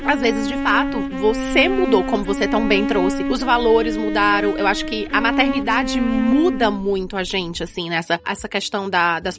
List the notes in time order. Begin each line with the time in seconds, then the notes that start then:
0.00 C#4
1.10 C4
2.25 C#4
3.39 D#4
5.10 C#4
5.65 C4